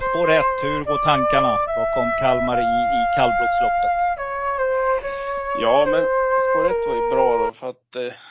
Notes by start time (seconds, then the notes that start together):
0.00 C5
0.85 D5
1.66 E5
2.52 F5
4.17 C#5
4.58 C5
5.02 C#5
5.85 C5
6.68 A#4